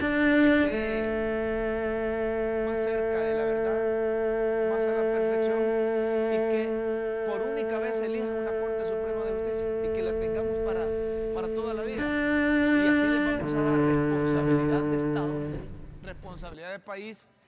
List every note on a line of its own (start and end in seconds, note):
0.00 0.71 D4
0.71 11.97 A3
11.97 13.38 D4
13.41 15.53 D3